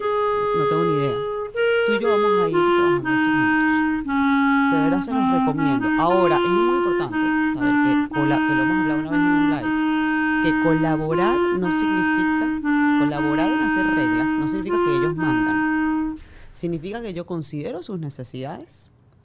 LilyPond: \new Staff \with { instrumentName = "clarinet" } { \time 4/4 \tempo 4 = 119 gis'2. ais'4 | gis'4 f'4 dis'2 | cis'2 c'4 cis'8 dis'8 | f'2 dis'4 d'4 |
dis'2 d'4 dis'4~ | dis'2 f'4 dis'4~ | dis'4 d'4 dis'2~ | dis'4 f'4 dis'2 | }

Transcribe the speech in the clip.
no tengo ni idea. Tú y yo vamos a ir trabajando esto juntos. De verdad se los recomiendo. Ahora, es muy importante saber que, que lo hemos hablado una vez en un live, que colaborar no significa, colaborar en hacer reglas, no significa que ellos mandan. Significa que yo considero sus necesidades,